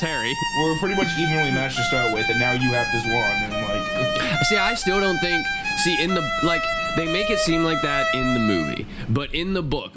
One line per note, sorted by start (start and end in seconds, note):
0.00 0.85 A#5
0.85 1.72 G5
1.75 2.15 F5
2.15 2.58 G5
2.60 3.03 G#5
3.03 3.46 G5
3.50 4.32 D#5
4.32 4.76 F5
4.81 5.63 G5
5.63 6.07 G#5
6.08 7.05 E5
7.05 7.48 D#5
7.49 8.79 E5